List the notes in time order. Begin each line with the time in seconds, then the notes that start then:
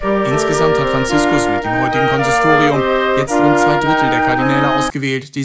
0.00 G3 G4 A#4 D5
0.29 A3
0.56 A#3
0.81 C4
1.07 D4 F4 F5
1.62 D#4 G5
1.90 A#4 D#5
2.17 A#3 D5 F5
2.46 G#4
2.69 C4 G4 C5 D#5
3.26 D4 F4 A#4 F5
3.81 D#4 G5
4.36 C4 D#5 G#5